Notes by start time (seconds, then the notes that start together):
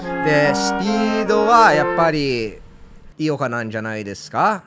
0.00 F3 C#4 G#4 G#5
0.42 G3 A#4 F#5
0.82 A3 C4 C5 F5
1.05 D#5
1.25 A#3 C#4 A#4 C#5
1.46 D#4
1.68 F3 F4 A4 C5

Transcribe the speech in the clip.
で、スピードはやっぱり井岡なんじゃないですか？